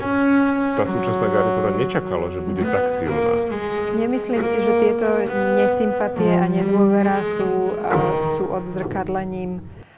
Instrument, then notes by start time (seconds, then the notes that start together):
double bass
0.00 C#4
0.85 F#3
2.63 B3
3.09 A#3
3.50 G#3
4.41 A#3
5.28 B3
6.16 F3
6.60 G3
7.03 G#3
7.95 D#3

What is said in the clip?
tá súčasná garnitúra nečakala, že bude Mhm. tak silná. Nemyslím si, že tieto nesympatie a nedôvera sú, uh, sú odzrkadlením